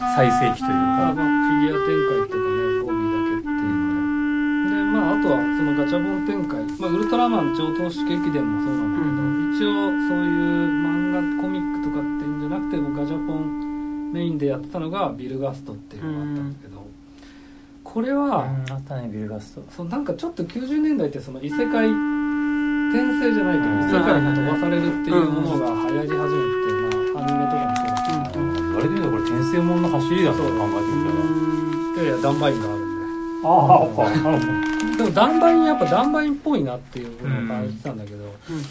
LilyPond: \new Staff \with { instrumentName = "clarinet" } { \time 4/4 \tempo 4 = 53 b8 c'8 d'8 g'8 fis'8 e'8 d'4~ | d'2 e'4 d'4~ | d'1~ | d'4 cis'2.~ |
cis'2. d'4~ | d'2~ d'8 e'8 fis'4 | b4 e'2.~ | e'2 dis'4 b4 | }